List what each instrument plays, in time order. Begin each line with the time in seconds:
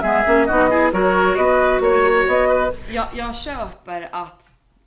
0.00 bassoon G#3, clarinet B3, oboe G#4, flute E5
0.25 bassoon A#3, clarinet C#4
0.44 bassoon B3, clarinet D#4, oboe F#4, flute D#5
0.69 clarinet E4, oboe G#4
0.92 bassoon F#3, clarinet F#4, oboe A#4, flute C#5
1.36 bassoon B3, oboe B4, flute D#5
1.80 bassoon A#3, flute C#5, oboe C#5
2.27 bassoon B3, flute D#5
2.48 oboe B4